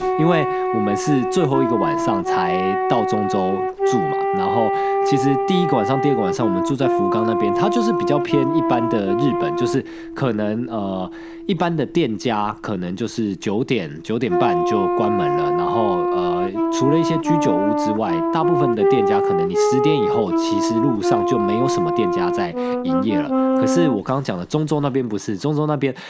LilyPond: \new Staff \with { instrumentName = "saxophone" } { \time 4/4 \tempo 4 = 80 fis'2 e'4 fis'4~ | fis'4 g'2.~ | g'8 e'8 f'2 e'4 | f'4 e'2.~ |
e'2. f'4~ | f'2 e'4 d'4 | e'8 f'8 g'4 gis'4 e'4 | f'2 b8 c'16 d'16 c'4 | }